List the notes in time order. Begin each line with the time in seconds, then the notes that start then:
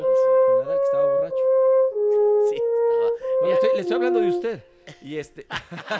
0.00 C5
0.63 C#5
1.29 C5
1.91 G#4
2.54 A#4
3.20 C5
3.82 F4